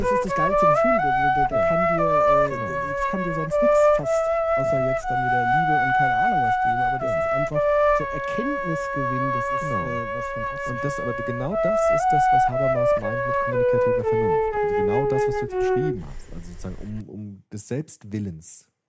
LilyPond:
\new Staff \with { instrumentName = "flute" } { \time 4/4 \tempo 4 = 120 b'8 cis''8 d''8 e''8 fis''4 e''4 | d''4 cis''2 d''4 | e''2 fis''2~ | fis''2 e''4 d''4 |
cis''1~ | cis''2. e''4 | fis''4 e''8 d''8 cis''4 b'4 | a'4 gis'2 fis'4 | }